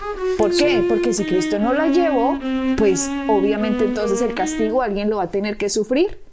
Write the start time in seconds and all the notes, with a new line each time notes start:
0.00 G#4
0.17 F#4
0.37 F4
1.18 D#4
1.60 C#4
2.40 C4
2.77 C#4
3.58 B3
3.99 A#3
4.37 D#4